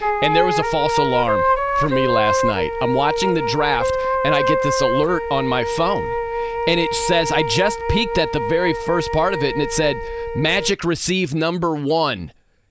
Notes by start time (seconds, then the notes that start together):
0.00 G#4
0.62 A#4
1.26 C5
1.56 C#5
1.90 C5
2.54 A#4
3.79 C5
5.07 A#4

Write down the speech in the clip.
and there was a false alarm for me last night. I'm watching the draft, and I get this alert on my phone. And it says, I just peeked at the very first part of it, and it said, Magic receive number one.